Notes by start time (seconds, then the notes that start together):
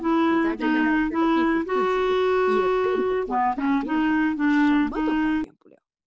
0.00 E4
0.58 D#4
1.10 E4
1.65 F#4
3.27 B3
3.56 C#4
3.85 D#4
4.35 D4
4.91 D#4